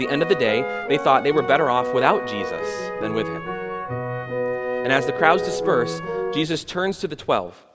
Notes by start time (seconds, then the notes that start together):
0.00 B3 F#4 B4 D#5
0.42 G#3 G#4 F5
0.85 A#3 C#4 C#5 F#5
1.26 F#4 A#4
1.32 F#3
1.71 B3 B4 D#5
2.36 A#3
2.56 G#3 G#4
2.77 F#3
2.99 E3 C#5
3.43 F#3 F#4 A#4
3.85 B2 B4 D#5
4.27 B3 F#4
4.92 A#3
5.14 G#3 G#4
5.39 F#3
5.60 E3 C#5
6.02 F#3 A#3 F#4